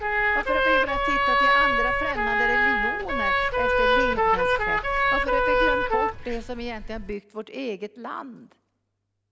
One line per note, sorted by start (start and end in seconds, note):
0.00 0.44 G#4
0.45 0.87 C5
0.87 2.15 C#5
2.15 3.03 G#4
3.08 3.52 C#5
3.52 4.16 B4
4.16 4.37 A4
4.37 4.59 B4
4.59 4.81 G#4
4.83 5.26 C#5
5.26 5.89 B4
5.89 6.11 A4